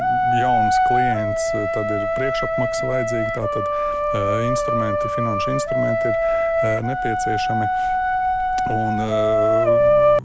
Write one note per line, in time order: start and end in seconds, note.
0.00 1.13 F#5
1.14 3.40 E5
3.40 5.66 D5
5.66 6.79 E5
6.81 9.07 F#5
9.08 9.64 E5
9.65 10.19 D5